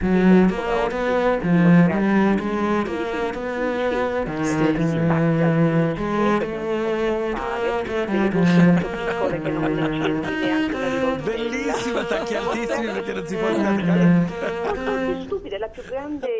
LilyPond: \new Staff \with { instrumentName = "cello" } { \time 4/4 \tempo 4 = 126 fis4 ais4 b4 f4 | g4 gis4 ais4 b4~ | b4 dis4 e2~ | e8 gis4 a2 ais8~ |
ais8 a8 g8 f4 ais4 dis8~ | dis4. dis'4 c'4 ais8~ | ais1 | a8 g8 f4 ais4 c'4 | }